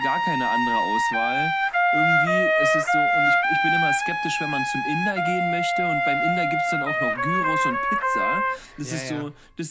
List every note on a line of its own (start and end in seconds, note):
0.00 1.13 A#5
1.13 1.70 G5
1.73 2.26 F5
2.26 2.83 D#5
2.86 3.43 F5
3.43 3.99 G5
3.99 5.13 G#5
5.15 6.86 F5
6.86 7.14 D#5
7.16 7.43 C#5
7.43 7.71 C5
7.71 8.00 C#5
8.02 8.59 C5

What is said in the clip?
gar keine andere Auswahl. Irgendwie, es ist so, und ich, ich bin immer skeptisch, wenn man zum Inder gehen möchte, und beim Inder gibt's dann auch noch Gyros und Pizza. Das ja, ist so, das